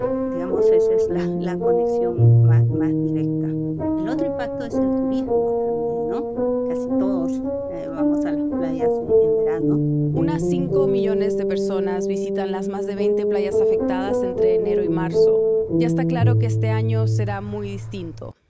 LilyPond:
\new Staff \with { instrumentName = "tuba" } { \time 4/4 \tempo 4 = 111 c'4 a4 f4 ais4 | ais,4 dis2 dis'8. cis'16~ | cis'8. c'4 ais2 b16~ | b8. c'4 cis'4 d'4 c'16~ |
c'16 ais8 a4 d4 e8 f8 g16~ | g1 | gis4 a8 c'8 b8 a8 gis8 e8 | a4 e4 a,2 | }